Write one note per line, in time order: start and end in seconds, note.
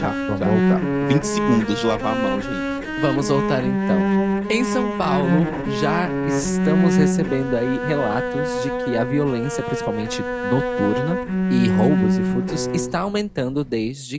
0.00 0.40 C#4
0.42 0.81 F#3
0.81 1.21 C#3
1.21 1.61 G#3
1.62 2.00 A#3
2.00 2.40 C4
2.42 2.82 C#4
2.85 3.19 D#4
3.19 3.59 G#3
3.62 4.42 G3
4.42 5.03 G#3
5.03 5.23 F#3
5.23 5.42 F3
5.42 5.52 D#3
5.56 5.64 C#3
5.64 6.04 G#3
6.04 6.43 C#3
6.43 7.23 F#3
7.27 9.26 B3
9.26 10.06 A#3
10.06 11.26 B3
11.27 12.48 F#3
12.50 12.91 B2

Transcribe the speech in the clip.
Já, vamos já, voltar. 20 segundos de lavar a mão, gente. Vamos voltar então. Em São Paulo, já estamos recebendo aí relatos de que a violência, principalmente noturna, e roubos e furtos, está aumentando desde